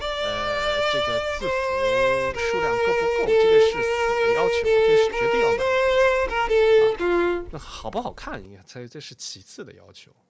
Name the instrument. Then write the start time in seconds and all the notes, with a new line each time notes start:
violin
0.00 D5
1.40 C5
2.33 A#4
3.26 A4
3.71 A#4
4.63 A4
5.11 A#4
5.58 C5
6.29 A#4
6.48 A4
6.99 F4